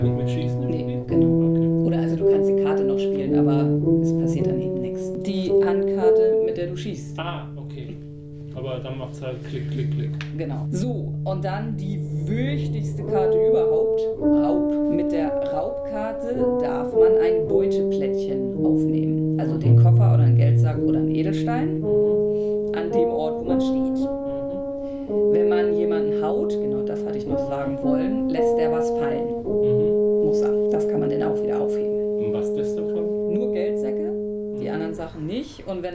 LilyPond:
\new Staff \with { instrumentName = "tuba" } { \time 4/4 \tempo 4 = 55 b,4 e4 g4 d8 e8 | fis4 g8 a8 d2~ | d1 | a4 d'4 cis'4 b8 a8 |
g4 dis4 ais,4 dis4 | gis4 ais8 c'8 cis'4 gis4~ | gis4 cis'8 c'8 ais4 gis4~ | gis1 | }